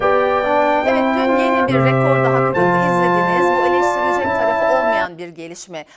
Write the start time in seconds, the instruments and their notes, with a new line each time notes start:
0.00 tuba B3, trombone G4, horn D5, trumpet G5
0.43 trombone D4
0.83 tuba C4, trombone E4, horn C5
1.27 trombone F4
1.67 tuba C3, trombone G4, trumpet E5
2.53 tuba F3, trombone F4, trumpet A5
3.37 tuba F4
3.78 horn D5
4.23 tuba C#4, trombone E4, horn E5